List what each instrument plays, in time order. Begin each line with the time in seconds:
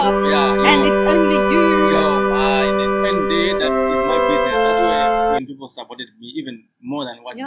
0.00 bassoon G3, clarinet G4, oboe B4, flute D5
3.60 bassoon C4, oboe C5, flute E5
4.05 bassoon B3
4.49 bassoon A3, clarinet A4, flute F5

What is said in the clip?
Spot. Yeah, and it's only you. Yo, my, and, then, and they that is my business. That's where when people supported me even more than what yeah.